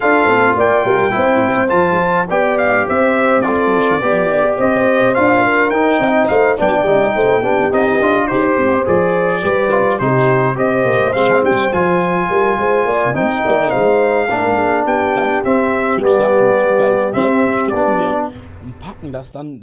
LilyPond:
<<
  \new Staff \with { instrumentName = "trumpet" } { \time 4/4 \tempo 4 = 105 f''4 g''2 a''4 | g''8 f''8 e''4 d''2 | dis''4 f''4 g''4 f''8 g''8~ | g''4. dis''4 c''4 d''8~ |
d''4. c''4 dis''4 f''8 | g''8 gis''2~ gis''8 g''4 | f''2 g''4 e''4 | d''2 e''4 d''4 | }
  \new Staff \with { instrumentName = "horn" } { \time 4/4 a'4 d''8 ais'8 c''2 | d''4 c''4 a'4 d''4 | c''4. ais'4 dis''8 c''8 d''8~ | d''8 c''8 g'4. c''4.~ |
c''8 b'4 g'4 c''4.~ | c''4. ais'8 c''8 d''8 dis''8 d''8 | c''4 ais'8 gis'8 g'2~ | g'1 | }
  \new Staff \with { instrumentName = "trombone" } { \time 4/4 f'2 e'4 f'4 | g'2 f'4 g'4~ | g'4 f'4 dis'4. d'8 | dis'4 d'8 dis'8 f'8 g'4 gis'8~ |
gis'8 g'8 f'8 dis'4 g'4 c'8~ | c'8 f'2~ f'8 dis'4~ | dis'4 d'2 c'4 | b2 c'4 d'4 | }
  \new Staff \with { instrumentName = "tuba" } { \time 4/4 d'8 c'8 ais8 g8 c'4 f4 | b4 c'2 b4 | c'4 d'4 dis'8 c'8 a8 b8 | g8 a8 b8 c'8 d'8 dis'8 c'8 f8~ |
f8 g4 c4 c'8 ais8 gis8 | g8 f4 g8 gis8 ais8 c'8 ais8 | gis4 ais4 b4 c'4 | g2 c'4 b4 | }
>>